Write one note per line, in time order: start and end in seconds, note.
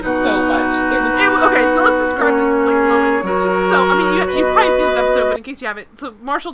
0.00 1.09 B2
0.00 2.14 D#4
0.00 2.70 F#4
0.00 2.16 B4
1.11 2.18 B3
2.15 3.22 A#3
2.15 3.22 C#4
2.15 4.30 C#5
2.70 3.23 G#4
3.22 4.29 F#3
3.22 5.36 F#4
3.22 4.26 A#4
4.26 5.36 B3
4.26 5.33 B4
4.26 5.36 D#5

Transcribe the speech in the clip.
so much. It was It, okay, so let's describe this like moment because it's just so. I mean, you you've probably seen this episode, but in case you haven't, so Marshall